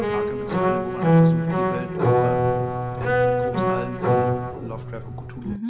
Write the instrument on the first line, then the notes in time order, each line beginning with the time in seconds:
double bass
0.00 G#3
0.52 F#3
1.02 E3
1.50 F#3
2.02 B2
3.04 B3
3.54 F#3
4.05 B2